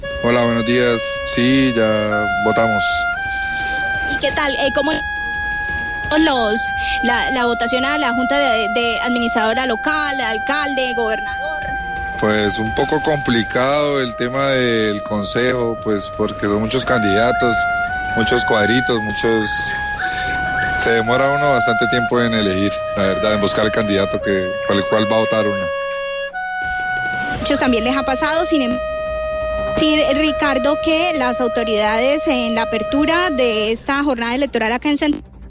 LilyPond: \new Staff \with { instrumentName = "clarinet" } { \time 4/4 \tempo 4 = 57 cis''2 f''4 g''4 | gis''2 g''4 f''4~ | f''4 g''2.~ | g''4 dis''2. |
f''4 fis''4 gis''4 fis''4 | f''4 dis''2 cis''4~ | cis''4 fis''4 dis''2~ | dis''1 | }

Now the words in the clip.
Hola, buenos días. Sí, ya votamos. ¿Y qué tal? Eh, ¿Cómo los la, votación a la Junta de, Administradora Local, alcalde, gobernador? Pues un poco complicado el tema del consejo, pues porque son muchos candidatos, muchos cuadritos, muchos... Se demora uno bastante tiempo en elegir, la verdad, en buscar el candidato que, por el cual va a votar uno. Muchos también les ha pasado, sin embargo Sí, Ricardo, que las autoridades en la apertura de esta jornada electoral acá en San